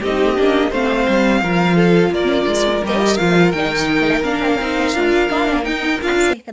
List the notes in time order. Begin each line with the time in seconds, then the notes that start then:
0.00 C4 D#4 G4 D#5
0.35 A#3 D4
0.70 A3 C4 C5 F5
1.08 G3
1.42 F3 F4 A#4
1.75 A4
2.10 A#3 A#4 D5
2.46 G#3
2.83 G3 G4 D#5
3.16 F3 F4 F5
3.51 D#3 D#4 G5
4.23 A#3 D4 F5
4.60 C4 D#4
4.93 D4 F4
5.29 A#3 D4
5.62 D#4 G5
6.01 D4 F4 F5